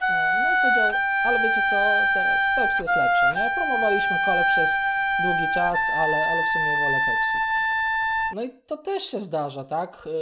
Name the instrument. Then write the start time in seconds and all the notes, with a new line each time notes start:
clarinet
0.00 F#5
0.90 G5
2.86 F5
3.34 G5
5.72 A5